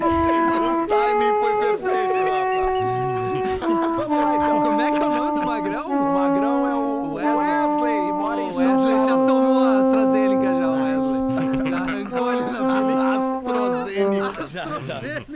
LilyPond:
\new Staff \with { instrumentName = "saxophone" } { \time 4/4 \tempo 4 = 134 e'2 gis'2 | fis'1 | e'4 d'2.~ | d'4 cis'2. |
d'2. c'4~ | c'1~ | c'2. b4 | c'2 b4 g4 | }